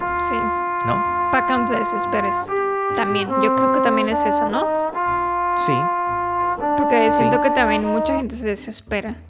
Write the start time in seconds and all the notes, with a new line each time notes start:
0.00 F4
2.47 G4
3.27 C4
4.09 D4
4.52 D#4
4.94 F4
6.60 D4
7.82 D#4